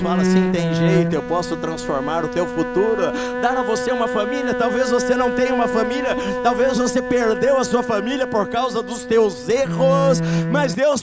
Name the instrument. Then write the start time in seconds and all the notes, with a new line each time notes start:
cello
0.00 F#3
0.55 E3
1.14 B3
9.64 E3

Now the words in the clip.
fala: sim, tem jeito, eu posso transformar o teu futuro, dar a você uma família. Talvez você não tenha uma família, talvez Talvez você perdeu a sua família por causa dos teus erros, mas Deus